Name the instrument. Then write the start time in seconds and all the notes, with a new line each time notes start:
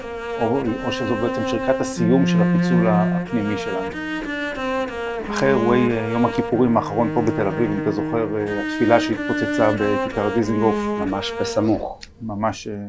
cello
0.00 A#3
0.65 C4
1.96 F3
3.26 A#3
3.92 D#4
4.24 D4
4.55 C4
4.88 A#3
5.26 G#3
5.90 A#3
6.52 D#3
8.46 D#4
9.16 D4
9.78 C4
10.10 A#3
10.42 G#3
11.08 A#3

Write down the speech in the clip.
או, או שזו בעצם שריקת הסיום של הפיצול הפנימי שלנו. אחרי אירועי אה, יום הכיפורים האחרון פה בתל אביב, אם אתה זוכר, אה, התפילה שהתפוצצה בכיכר דיזנגוף, ממש בסמוך, ממש... אה,